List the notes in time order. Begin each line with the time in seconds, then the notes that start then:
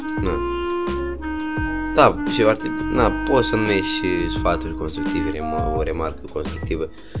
0.00 D#4
0.23 F4
1.18 D#4
2.12 D4
2.56 D#4
4.92 D4
5.36 A#3